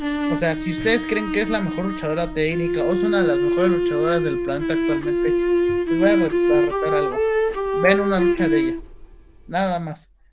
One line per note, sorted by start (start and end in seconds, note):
0.00 0.42 D4
0.42 2.51 D#4
2.51 4.60 F4
4.60 5.02 E4
5.03 5.86 F4
5.86 6.28 E4
6.31 6.70 F4
6.70 7.11 G4
7.11 7.53 A4
7.54 8.17 G4
8.17 8.36 F4
8.36 8.78 E4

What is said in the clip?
o sea, si ustedes creen que es la mejor luchadora técnica o es una de las mejores luchadoras del planeta actualmente, les voy a, retar algo. Vean una lucha de ella. Nada más.